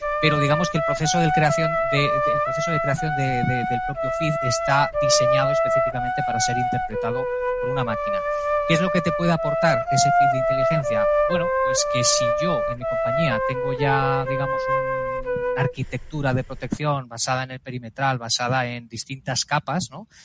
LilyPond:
\new Staff \with { instrumentName = "flute" } { \time 4/4 \tempo 4 = 122 d''4. e''8 fis''4 e''4 | d''4 e''4 fis''2 | e''2 d''4 e''4 | fis''2 b'2 |
d''2. e''4 | f''4 e''4 d''4 c''4 | d''2 e''4 c''8 b'8 | a'8 b'8 c''2 b'4 | }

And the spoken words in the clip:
pero digamos que el proceso de creación de, proceso de creación de, del propio feed está diseñado específicamente para ser interpretado por una máquina. ¿Qué es lo que te puede aportar ese feed de inteligencia? Bueno, pues que si yo en mi compañía tengo ya, digamos, una arquitectura de protección basada en el perimetral, basada en distintas capas, ¿no?